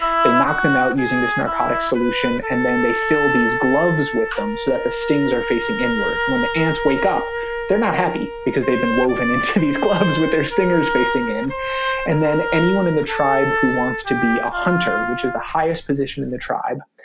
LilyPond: \new Staff \with { instrumentName = "oboe" } { \time 4/4 \tempo 4 = 124 e'4 fis'4 gis'4 e'4 | b'4 a'2.~ | a'4 ais'2.~ | ais'1~ |
ais'4.~ ais'16 c''4 d''4 c''16~ | c''4.~ c''16 ais'2 c''16~ | c''4 ais'2 a'4~ | a'4 g'4 f'2 | }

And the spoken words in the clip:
they knock them out using this narcotic solution, and then they fill these gloves with them so that the stings are facing inward. When the ants wake up, they're not happy because they've been woven into these gloves with their stingers facing in. And then anyone in the tribe who wants to be a hunter, which is the highest position in the tribe,